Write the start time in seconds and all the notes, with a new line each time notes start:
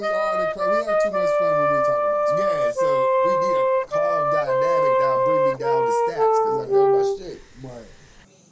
0.00 D#5
0.56 D5
0.85 D#5
1.11 D5
2.75 C5
3.90 D5
4.45 C5
5.58 A#4
6.13 A4
6.65 G4